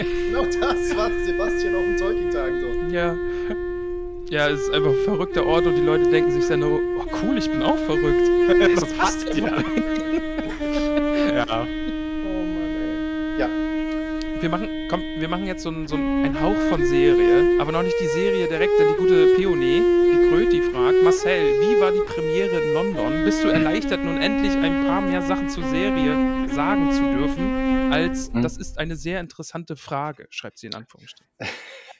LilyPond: \new Staff \with { instrumentName = "viola" } { \time 4/4 \tempo 4 = 68 f'1~ | f'4 g'4 f'2 | dis'4 f'4 dis'2 | d'4 dis'2.~ |
dis'2 cis'8 dis'8 f'4 | ais'4 gis'8 fis'8 f'4. fis'8 | gis'4 ais'4 dis'4 cis'4~ | cis'4 c'4 cis'4 c'4 | }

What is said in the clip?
genau das war Sebastian auf den Tolkien-Tagen so. Ja. Ja, es ist einfach ein verrückter Ort und die Leute denken sich dann, oh cool, ich bin auch verrückt. Das, das passt ja. ja. Oh Mann, ey. Ja. Wir machen, komm, wir machen jetzt so ein, so ein Hauch von Serie, aber noch nicht die Serie direkt, denn die gute Peony, die Kröti fragt, Marcel, wie war die Premiere in London? Bist du hm. erleichtert, nun endlich ein paar mehr Sachen zur Serie sagen zu dürfen, als, mhm. das ist eine sehr interessante Frage, schreibt sie in Anführungsstrichen.